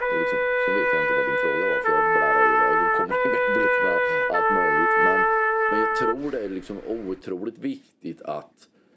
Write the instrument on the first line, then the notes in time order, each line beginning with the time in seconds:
trumpet
0.00 B4
1.84 A4
3.10 B4
4.32 A4